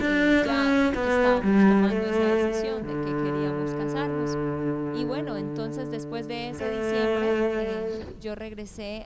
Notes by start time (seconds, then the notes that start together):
0.00 D4
0.45 C#4
0.94 B3
1.42 G3
1.89 A3
2.82 D3
6.58 A3